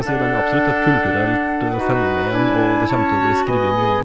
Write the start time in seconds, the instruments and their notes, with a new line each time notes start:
0.00 clarinet D4, bassoon D4, oboe A4, flute F#5
1.72 bassoon D#4, clarinet F#4, oboe B4
2.32 bassoon D4, clarinet E4, flute G#5
2.88 bassoon C#4, oboe C#5, flute A5
3.16 clarinet F#4
3.46 bassoon B3, oboe D#5, flute G#5
3.75 clarinet G#4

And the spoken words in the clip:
jeg sier, den er absolutt et kulturelt uh, fenomen, og det kommer til å bli skrevet mye om